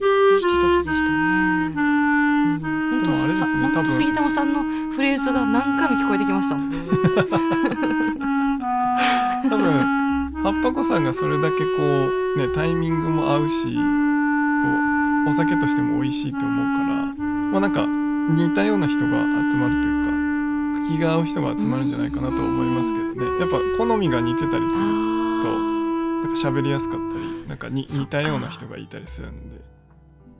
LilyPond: \new Staff \with { instrumentName = "clarinet" } { \time 4/4 \tempo 4 = 70 g'8 f'8 dis'4 d'4 dis'4~ | dis'2 cis'2 | fis'8 e'8 dis'8 cis'8 b4 cis'4 | dis'8 e'8 fis'2 e'4 |
d'2. cis'4 | d'1~ | d'2 e'4 fis'4 | e'1 | }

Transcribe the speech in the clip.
いい人たちでしたね。うん、本で当もあれですよねさ本当杉玉さんのフレーズが何回も聞こえてきましたもん。多分葉っぱ子さんがそれだけこうねタイミングも合うしこうお酒としても美味しいって思うからまあなんか似たような人が集まるというか気が合う人が集まるんじゃないかなと思いますけどね。やっぱ好みが似てたりするなんあか喋りやすかったりなんかに似たような人がいたりするんで。